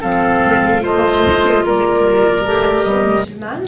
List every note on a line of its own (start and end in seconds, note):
0.00 0.84 F3
0.00 0.80 C4
0.00 0.81 A4
0.00 0.83 F5
0.80 1.64 A3
0.80 2.42 F4
0.80 1.64 C5
0.80 1.65 D#5
1.64 2.45 A#3
1.64 3.25 A#4
1.64 2.83 D5
2.45 2.84 A3
2.45 3.25 G4
2.83 3.24 G3
2.83 3.24 D#5